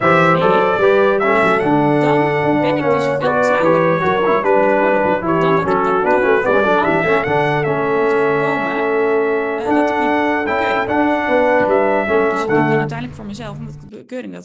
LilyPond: <<
  \new Staff \with { instrumentName = "trumpet" } { \time 4/4 \tempo 4 = 149 e''4 d''2 e''4 | fis''1 | d''4 cis''2 b'4~ | b'4 cis''4 a'4 b'4 |
d''4 e''4 fis''4 e''4~ | e''1 | fis''2 g''4 fis''4~ | fis''4 e''2 fis''4 | }
  \new Staff \with { instrumentName = "horn" } { \time 4/4 c''2 b'4 a'4~ | a'2~ a'8 b'8 cis''4 | b'2 ais'4 b'4~ | b'4 g'4 fis'2 |
b'8 a'8 g'8 a'2~ a'8~ | a'1~ | a'1 | b'2 a'2 | }
  \new Staff \with { instrumentName = "trombone" } { \time 4/4 g'4 a'4 g'4 cis'4 | d'2. cis'4 | fis'4 g'4 fis'8 e'8 d'4~ | d'4 e'4 cis'4 d'8 cis'8 |
b16 cis'16 d'4 cis'8 d'4 cis'4~ | cis'1 | d'2 e'4 d'4~ | d'2 cis'4 a4 | }
  \new Staff \with { instrumentName = "tuba" } { \time 4/4 e4 fis4 g4. fis8 | d2 d'4 ais4 | b4 e4 fis4 g4~ | g8 fis8 e4 fis4 b8 a8 |
g8 fis8 e8 a8 d4 a4~ | a1 | d'2 cis'4 d'4 | b4 g4 a4 d4 | }
>>